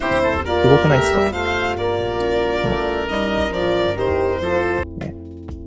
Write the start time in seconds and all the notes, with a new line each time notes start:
0.00 C4 E4 G4 C5
0.23 A4
0.44 A#3 F4 A#4 D5
0.88 A3 G4 E5
1.11 G3
1.30 A3 F4 C5 F5
1.77 A#3 A#4 D5
2.63 A3
3.08 G3 D#4 D#5
3.50 F3 F4 D5
3.94 D#3 G4 C5
4.40 F3 F4 A4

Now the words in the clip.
すごくないですか？この、ね、